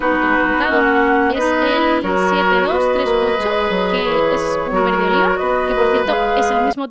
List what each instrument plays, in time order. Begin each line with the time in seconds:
0.00 bassoon B3, clarinet D#4, oboe F#4, flute B4
0.67 bassoon A#3, clarinet C#4, flute F#5
1.33 bassoon B3, clarinet D#4, oboe B4, flute D#5
1.72 clarinet E4
2.02 bassoon F#3, clarinet F#4, oboe A#4, flute C#5
2.68 bassoon B3, oboe B4, flute D#5
3.04 bassoon A#3
3.38 bassoon G#3, clarinet G#4
3.69 bassoon F#3
4.04 bassoon E3, flute C#5
4.70 bassoon F#3, clarinet F#4, oboe A#4
5.36 bassoon B3, oboe B4, flute D#5
5.75 bassoon A#3
6.04 bassoon G#3, clarinet G#4, flute F5